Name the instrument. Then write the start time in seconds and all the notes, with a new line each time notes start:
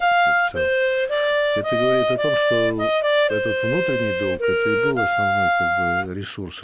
clarinet
0.00 F5
0.54 C5
1.09 D5
1.62 D#5
2.17 D5
2.78 D#5
3.02 D5
3.29 C5
4.39 A#4
4.95 F5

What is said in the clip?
ну, в целом. Это говорит о том, что этот внутренний долг это и был основной как бы ресурс,